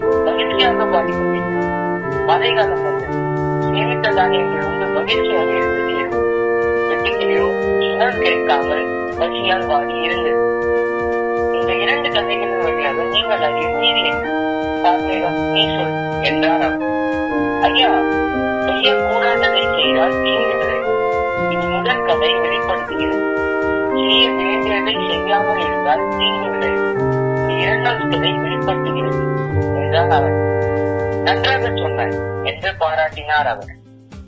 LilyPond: <<
  \new Staff \with { instrumentName = "trumpet" } { \time 4/4 \tempo 4 = 59 a'1 | ais'4 c''4 d''4 dis''4~ | dis''4 d''2. | cis''4 f''4 g''2~ |
g''8 gis''4 g''4 f''4 dis''8~ | dis''8 f''4 d''4 ais'4 c''8~ | c''8 d''4 c''8 ais'8 a'4.~ | a'8 g'2.~ g'8 | }
  \new Staff \with { instrumentName = "horn" } { \time 4/4 e'4 f'4 g'4 fis'4 | g'4 f'2 g'4 | f'1~ | f'4 ais'2.~ |
ais'8 c''8 ais'4 dis''8 c''4.~ | c''4. ais'4 g'4.~ | g'8 a'4 g'2 fis'8~ | fis'4 d'2. | }
  \new Staff \with { instrumentName = "trombone" } { \time 4/4 c'4. d'8 e'4 d'4~ | d'4 c'4 ais2 | c'4 ais2.~ | ais4 f'8 d'8 dis'2~ |
dis'4 f'8 g'4 gis'4 g'8~ | g'8 f'2 dis'4.~ | dis'8 d'2 dis'4 d'8 | c'4 ais2. | }
  \new Staff \with { instrumentName = "tuba" } { \time 4/4 a8 g8 f4 cis4 d4 | g4 a4 ais4 g4 | a4 ais2.~ | ais2 dis'4 dis4 |
dis'4 d'8 dis'8 c'8 gis8 ais8 c'8 | ais8 a8 f8 ais4 dis'4 c'8~ | c'8 fis4 g4 c4 d8~ | d4 g,2. | }
>>